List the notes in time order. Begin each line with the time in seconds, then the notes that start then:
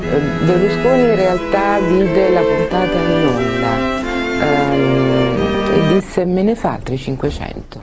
0.00 E3 B3 G#4 E5
1.33 G#3 E4 B4
2.02 A3 A4 C5
2.68 B3 D4 G4 D5
3.34 C4 E5
4.00 A3 F4 F5
4.67 A#3 D5
5.04 A3
5.22 A#3
5.35 G3 G4 D#5